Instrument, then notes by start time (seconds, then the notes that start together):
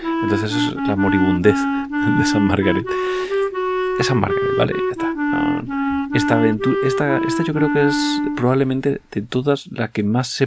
clarinet
0.00 E4
0.47 D4
0.73 C#4
0.95 D4
1.39 C#4
1.89 D4
2.58 E4
2.83 F#4
3.27 G4
3.51 F#4
4.26 G4
4.68 F#4
4.95 E4
5.14 D4
5.66 C#4
6.08 D4
6.58 G4
7.04 E4
7.50 D4